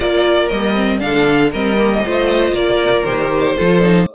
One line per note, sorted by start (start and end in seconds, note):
0.00 0.50 A#3
0.00 0.50 F4
0.00 1.00 A#4
0.00 0.48 D5
0.48 1.01 G3
0.48 0.75 A#3
0.48 0.99 D#5
0.75 0.99 C4
0.99 1.53 D3
0.99 1.50 D4
0.99 1.51 A4
0.99 1.50 F5
1.51 2.04 G3
1.51 1.76 C4
1.51 2.01 A#4
1.51 2.54 D#5
1.76 2.02 A#3
2.05 2.51 A3
2.05 3.05 F4
2.05 2.55 C5
2.51 3.02 A#3
2.51 3.56 A#4
2.51 3.04 D5
3.04 3.56 D#3
3.04 3.56 G4
3.04 4.06 C5
3.56 4.06 F3
3.56 3.82 F4
3.56 4.06 A4
3.82 4.06 D#4